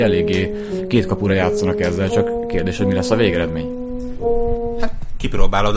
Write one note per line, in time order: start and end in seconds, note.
0.00 0.69 G#3
0.69 1.39 F#3
1.39 2.09 G#3
2.09 2.78 A#3
2.78 4.18 B3
4.21 4.88 A#3